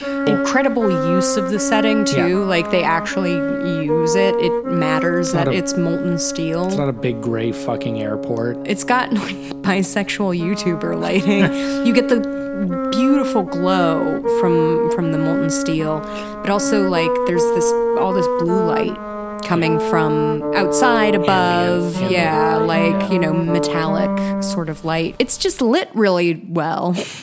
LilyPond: \new Staff \with { instrumentName = "bassoon" } { \time 4/4 \tempo 4 = 78 cis'4 c'4 cis'4 gis4 | cis'4 ais4 c'4 cis'4~ | cis'4 cis2.~ | cis4. gis4 cis'4.~ |
cis'8 c'4 cis'4 ais4 cis'8~ | cis'8 gis4 cis'8 b8 ais4 b8 | a8 gis4 a4 d4.~ | d8 fis8 a8 g8 fis8 d8 g4 | }